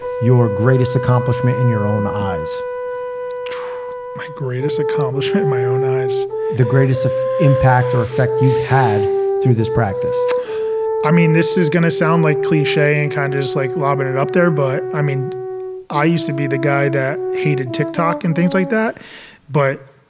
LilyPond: \new Staff \with { instrumentName = "horn" } { \time 4/4 \tempo 4 = 102 b'1~ | b'2.~ b'8. a'16~ | a'8. g'2 a'8 b'8 c''16~ | c''4~ c''16 b'8 a'4 g'4~ g'16~ |
g'16 a'8 b'4 a'2~ a'16 | g'2 fis'2~ | fis'2. e'4~ | e'4 fis'4 e'8 d'8 cis'4 | }